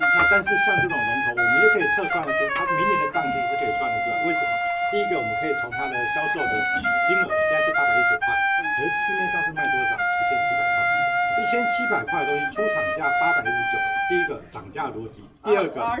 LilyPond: \new Staff \with { instrumentName = "trumpet" } { \time 4/4 \tempo 4 = 134 f''4 g''4 gis''4 f''4 | gis''8 g''16 f''16 dis''8 cis''8 c''4 f''4~ | f''1~ | f''8. fis''8 gis''4 fis''4 f''8.~ |
f''16 dis''4 f''4 g''4 gis''8.~ | gis''4~ gis''16 g''4 f''4.~ f''16~ | f''2. g''4 | dis''4 f''4 g''2 | }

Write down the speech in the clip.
那但是像这种龙头，我们又可以测算得出它明年的账其实是可以算得出来。为什么？第一个，我们可以从它的销售的金额，现在是八百一十九块，可是市面上是卖多少？一千七百块，一千七百块的东西出厂价八百一十九，第一个涨价逻辑，第二个而。